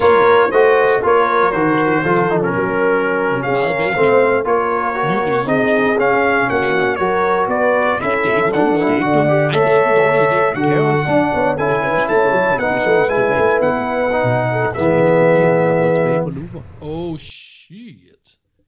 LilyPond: <<
  \new Staff \with { instrumentName = "trumpet" } { \time 4/4 \tempo 4 = 118 cis''4 dis''4 cis''4 c''4~ | c''8. ais'2 f''4~ f''16~ | f''8. cis''2 dis''4 f''16~ | f''8. fis''4 cis''4 d''4 e''16~ |
e''8. fis''2 e''4~ e''16~ | e''8. fis''2 gis''4 a''16~ | a''8. fis''4 gis''4 fis''4~ fis''16~ | fis''4 e''2. | }
  \new Staff \with { instrumentName = "horn" } { \time 4/4 ais'4 c''4 ais'2 | a'4 ais'4.~ ais'16 gis'8 ais'8 c''16~ | c''8. ais'2 gis'4~ gis'16~ | gis'8. fis'4 ais'4 b'4 a'16~ |
a'4.~ a'16 d''4 cis''4~ cis''16~ | cis''8. a'4 d''8 cis''8 a'8 b'8 cis''16~ | cis''8. b'2.~ b'16~ | b'8 a'8 gis'2. | }
  \new Staff \with { instrumentName = "trombone" } { \time 4/4 f'4 fis'4 f'4 fis'4 | f'8 dis'16 cis'2. c'16~ | c'8. f'4 fis'4 dis'4 cis'16~ | cis'4.~ cis'16 fis'2 e'16~ |
e'8. d'8 e'8 fis'8 g'8 a'4~ a'16~ | a'8. fis'4 d'4 e'4~ e'16~ | e'8. dis'4 e'2 dis'16~ | dis'4 b2. | }
  \new Staff \with { instrumentName = "tuba" } { \time 4/4 ais4 a4 ais4 dis4 | f4 fis4.~ fis16 cis'4 a16~ | a8. ais2 c'4 cis'16~ | cis'8. ais4 fis4 b4 cis'16~ |
cis'8. d'4 d4 a4~ a16~ | a8. d4 d'8 b8 cis'4 a16~ | a16 fis8 b8 a8 gis8 a8 b4~ b16 | b,4 e2. | }
>>